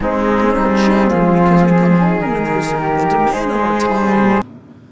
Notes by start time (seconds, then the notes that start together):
0.00 G#3 C4 D#4 G#4
0.56 G3
1.10 F3 F4
1.67 G#4
2.20 D#3 D#4 A#4
2.79 G4
3.32 G#3 G#4 C5
3.89 G3